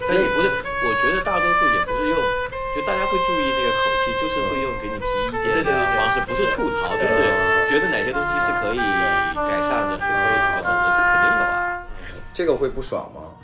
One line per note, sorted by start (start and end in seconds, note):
0.00 0.62 B4
0.64 1.24 C#5
1.24 1.86 D5
1.86 2.49 B4
2.51 5.00 C5
5.00 5.31 B4
5.32 5.63 A4
5.64 6.26 G4
6.27 6.57 C5
6.57 6.88 A#4
6.89 8.12 A4
8.12 8.74 F4
8.76 9.34 G4
9.34 9.97 D4
9.99 10.62 G4
10.62 11.88 F4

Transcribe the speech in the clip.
但也不是，我觉得大多数也不是用。就大家会注意那个口气，就是会用给你提意见对对对对的方式，不是是吐槽，就是嗯觉得哪些东西是可以改善的，是可以调整的，这肯定有啊。这个会不爽吗？